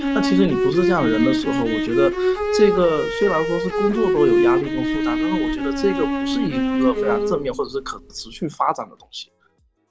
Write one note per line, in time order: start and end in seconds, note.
0.00 0.46 C#4
0.50 0.73 F#4
0.73 0.96 F4
0.96 1.42 D#4
1.43 1.65 C#4
1.65 1.88 D#4
1.89 2.12 F4
2.12 2.35 F#4
2.35 2.81 G#4
2.82 3.69 A#4
3.69 3.93 G#4
3.95 4.16 F#4
4.16 4.62 F4
4.65 5.57 D#4
5.57 6.49 C#4
6.50 6.93 C4
6.93 7.39 G#3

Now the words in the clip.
那其实你不是这样的人的时候，我觉得这个虽然说是工作都有压力跟负担，但是我觉得这个不是一个非常正面或者是可持续发展的东西。